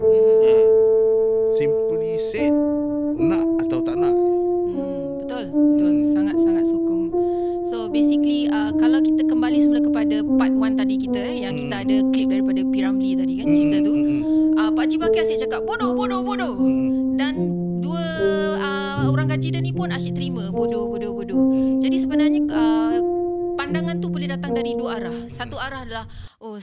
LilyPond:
\new Staff \with { instrumentName = "tuba" } { \time 4/4 \tempo 4 = 76 a2. d'4 | e'4 f'4 cis'4 d'4 | e'4 f'4 d'4 dis'4 | d'4 c'4 b4 c'4~ |
c'4 d'4 dis'4 a4 | b4 c'4 f4 g4 | c4 f4 ais4 c'4 | d'8 dis'8 f'4 f4 ais4 | }